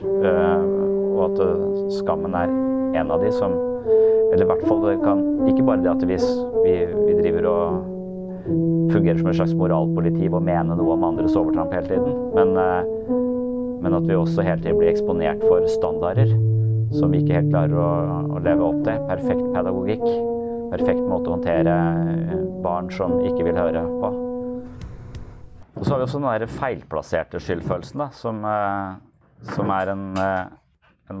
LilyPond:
\new Staff \with { instrumentName = "tuba" } { \time 4/4 \tempo 4 = 78 g2. c'4 | b4 a4 e'8 d'8 c'4 | b8 a8 gis4 fis4 e4~ | e2 e'8 dis'8 cis'8 b8 |
a4 b4 e4 gis4 | a4 a,4 d2 | d'8 cis'8 b4 ais4 b4 | e4 fis4 b2 | }